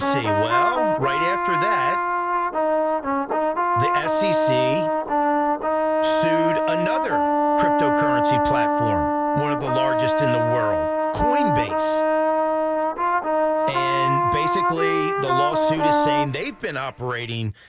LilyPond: \new Staff \with { instrumentName = "trombone" } { \time 4/4 \tempo 4 = 118 cis'8 dis'8 f'8 dis'8 f'2~ | f'4 dis'4 cis'8 dis'8 f'4 | dis'2 d'4 dis'4~ | dis'2 d'2~ |
d'2. dis'4~ | dis'2 d'4 dis'4~ | dis'4. f'8 dis'4 f'4~ | f'4 g'4 f'8 dis'8 d'4 | }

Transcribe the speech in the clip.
see? Well, right after that, the SEC sued another cryptocurrency platform, one of the largest in the world, Coinbase. And basically, the lawsuit is saying they've been operating